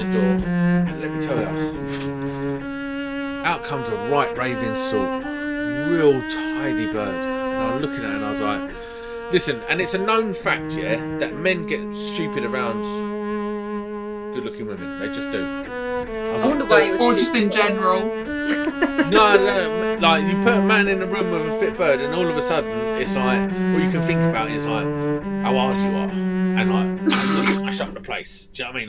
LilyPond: \new Staff \with { instrumentName = "cello" } { \time 4/4 \tempo 4 = 69 fis8 f8 dis4 cis4 cis'4 | ais4 c'4 d'4 dis'4 | c'4 cis'4 ais2 | dis4 gis2.~ |
gis4 cis'4 b8 a8 e'4 | a4 d'8 cis'8 b8 a8 g4 | a4 b4 a8 g8 fis8 e8 | d4 g4 fis4 g4 | }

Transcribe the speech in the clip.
the door, and let me tell you, out comes a right raving salt, real tidy bird. And I'm looking at it and I was like, listen, and it's a known fact, yeah, that men get stupid around good looking women. They just do. I was I like, wonder why oh. you were Or just in general. no, no, no, like you put a man in a room with a fit bird, and all of a sudden it's like all you can think about is like how hard you are, and like smash up the place. Do you know what I mean?